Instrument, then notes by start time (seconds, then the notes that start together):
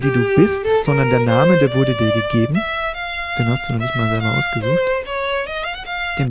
violin
0.01 G4
0.63 A4
0.85 A#4
1.26 C5
1.66 D5
2.54 E5
2.94 F5
3.80 E5
4.20 F5
4.61 C5
5.06 C#5
5.46 D#5
5.63 F5
5.74 F#5
5.85 F5